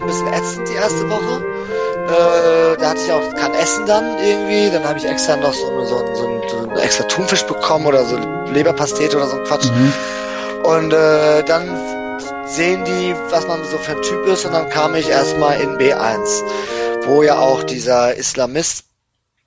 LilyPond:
<<
  \new Staff \with { instrumentName = "trumpet" } { \time 4/4 \tempo 4 = 108 c''1 | d''4 dis''4 f''4 g''4~ | g''4 gis''4 ais''2 | gis''4 fis''8 f''2~ f''8 |
dis''1 | f''4 fis''4 f''2 | dis''2 f''4 dis''4 | ais'4 c''4 d''4 dis''4 | }
  \new Staff \with { instrumentName = "horn" } { \time 4/4 a'4 ais'4 a'8 ais'8 c''4~ | c''8 ais'8 a'4 ais'2~ | ais'4 c''4 cis''2 | c''2 gis'2~ |
gis'1~ | gis'2. ais'4~ | ais'4 gis'2 g'4 | ais'4 gis'8 g'8 f'4 g'4 | }
  \new Staff \with { instrumentName = "trombone" } { \time 4/4 f'4 g'2 f'4~ | f'4 dis'4 f'4 dis'4~ | dis'2 ais2 | dis'2 cis'2 |
c'1 | cis'4 dis'4 cis'2~ | cis'4 c'4 cis'8 c'8 ais4 | dis'2 ais2 | }
  \new Staff \with { instrumentName = "tuba" } { \time 4/4 f4. e8 f8 g8 a8 f8 | ais4 c'4 d'4 dis'4~ | dis'4 c'4 g2 | gis2 cis8 dis8 f8 cis8 |
gis1 | cis'4 c'4 cis'4 ais4 | fis4 gis4 cis4 dis4 | g4 gis4 ais4 dis4 | }
>>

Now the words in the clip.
ein bisschen ätzend die erste Woche. Äh, da hatte ich auch kein Essen dann irgendwie. Dann habe ich extra noch so, eine, so, ein, so, so ein extra Thunfisch bekommen oder so Leberpastete oder so ein Quatsch. Mhm. Und äh, dann sehen die, was man so für ein Typ ist, und dann kam ich erstmal in B1, wo ja auch dieser Islamist,